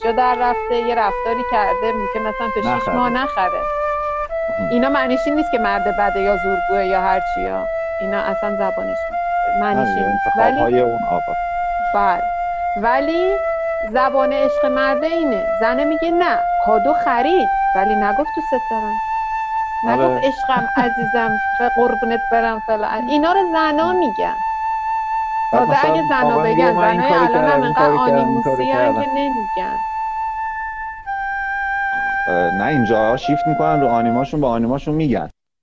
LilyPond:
\new Staff \with { instrumentName = "flute" } { \time 4/4 \tempo 4 = 56 a'4 b'4 c''4 d''4 | e''4 f''2 e''4~ | e''8 f''8 g''4 f''2 | e''4 d''4 e''4 f''4 |
g''4 a''2 g''4~ | g''4 a''2.~ | a''1~ | a''4 g''2 f''4 | }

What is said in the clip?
جا در رفته یه رفتاری کرده ممکن اصلا تا شیش. ماه نخره. اینا معنیش این نیست که مرد بده یا زورگوه یا هرچی یا. اینا اصلا زبانش معنیش این نیست. ولی اون آقا. بله. ولی زبان عشق مرده اینه. زنه میگه نه کادو خرید. ولی نگفت تو ست دارم. نگفت عشقم عزیزم قربونت برم فلان. اینا رو زنا میگن. تازه اگه زنا بگن زنای الان هم انقدر آنیموسی که. نمیگن. نه اینجا شیفت می‌کنن رو آنیماشون با آنیماشون میگن.